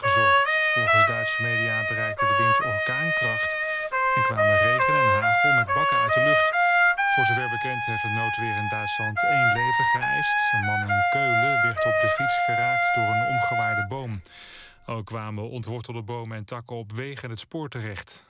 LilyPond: \new Staff \with { instrumentName = "trumpet" } { \time 4/4 \tempo 4 = 138 cis''4 dis''4 e''8 dis''4.~ | dis''4 cis''4 dis''2~ | dis''4 c''4 dis''4 c''4 | f''4 cis''4 dis''4 f''4 |
g''4 gis''2.~ | gis''4 f''4 ais''4 gis''4~ | gis''8 fis''8 f''2 dis''4 | f''1 | }